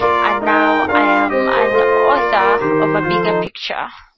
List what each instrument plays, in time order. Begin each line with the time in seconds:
0.00 tuba A#3, trombone F4, horn A#4, trumpet D5
0.41 tuba D#4, trombone D#4, trumpet G5
0.88 tuba D4, trombone F4, trumpet F5
1.28 tuba C4, trombone G4, horn C5, trumpet D#5
1.53 tuba A#3
1.71 tuba A3, trombone F4
2.15 tuba A#3, horn A#4, trumpet D5
2.60 tuba D#3, trombone G4, trumpet C5
3.03 tuba F3, trombone F4, horn A4
3.23 trombone D#4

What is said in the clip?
and now I am an author of a bigger picture.